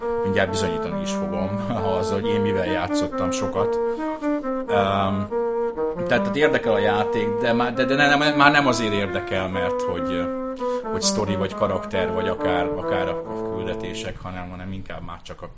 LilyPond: \new Staff \with { instrumentName = "bassoon" } { \time 4/4 \tempo 4 = 136 ais4 a4 g2 | a4 ais4 dis'8 d'8 c'4 | ais4 dis'8 d'8 c'8 ais8 gis4 | ais4 dis8 f8 g8 dis8 ais4~ |
ais4. c'4 d'4 e'8~ | e'8 f'4 b4 c'4. | b8 a8 g8 fis8 gis4 a4 | d4 e4 a,2 | }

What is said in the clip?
mindjárt bizonyítani is fogom, ha az, hogy én mivel játszottam sokat. Um, tehát, tehát érdekel a játék, de, már, de, de nem, már nem azért érdekel, mert hogy hogy sztori, vagy karakter, vagy akár, akár a, küldetések, hanem, hanem inkább már csak a